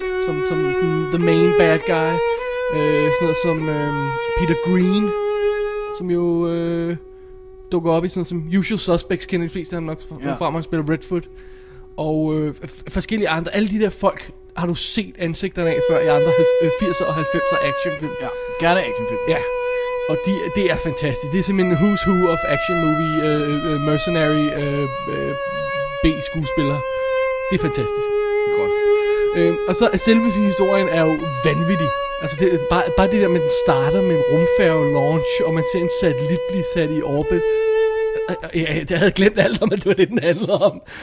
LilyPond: \new Staff \with { instrumentName = "violin" } { \time 4/4 \tempo 4 = 50 fis'4 gis'8 ais'8 b'4 ais'4 | gis'4 fis'2.~ | fis'1~ | fis'4 b'4 cis''4 b'4~ |
b'2 e''4. dis''8~ | dis''8 cis''4. c''4 gis'4~ | gis'4 c''4 cis''4 b'4~ | b'2. a'4 | }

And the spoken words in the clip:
som, som sådan the main bad guy. Øh, sådan noget som øh, Peter Green, som jo øh, dukker op i sådan som Usual Suspects, kender de fleste af dem nok ja. fra, man spiller Redfoot. Og øh, forskellige andre, alle de der folk, har du set ansigterne af før i andre halv- øh, 80'er og 90'er actionfilm. Ja, gerne actionfilm. Ja, og de, det er fantastisk. Det er simpelthen en who's who of action movie, uh, uh, mercenary uh, uh, B-skuespiller. Det er fantastisk. Godt. Uh, og så selve historien er jo vanvittig. Altså det, bare, bare det der med, at den starter med en rumfærge launch, og man ser en satellit blive sat i orbit. Øh, øh, Jeg, jeg havde glemt alt om, at det var det, den handlede om.